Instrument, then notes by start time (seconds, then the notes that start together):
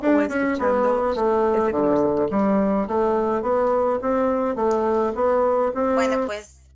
bassoon
0.02 D4
0.29 C#4
0.58 B3
1.15 A3
1.71 D3
2.30 G3
2.87 A3
3.42 B3
4.01 C4
4.55 A3
5.15 B3
5.74 C4